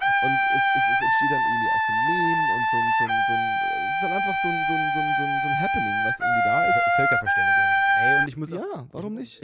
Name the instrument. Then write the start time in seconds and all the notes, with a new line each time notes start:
trumpet
0.00 G5
1.01 A5
3.08 G5
6.20 F5
7.25 G5